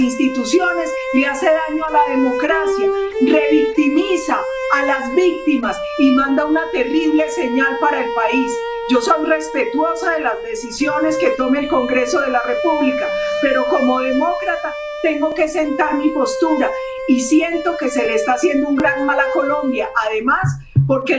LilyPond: \new Staff \with { instrumentName = "violin" } { \time 4/4 \tempo 4 = 96 c''2. b'4 | g'4 a'4 c''2~ | c''4 d''4 ais'2~ | ais'1~ |
ais'4~ ais'16 c''4 d''4.~ d''16~ | d''1~ | d''4 c''2. | d''2 c''2 | }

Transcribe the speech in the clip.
instituciones le hace daño a la democracia, revictimiza a las víctimas y manda una terrible señal para el país. Yo soy respetuosa de las decisiones que tome el Congreso de la República, pero como demócrata tengo que sentar mi postura y siento que se le está haciendo un gran mal a Colombia, además porque